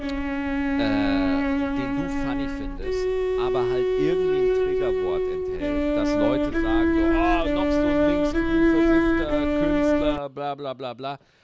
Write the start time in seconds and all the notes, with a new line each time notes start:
0.00 C#4
2.83 F#4
5.59 D4
6.52 E4
7.43 D4
8.33 E4
9.29 D4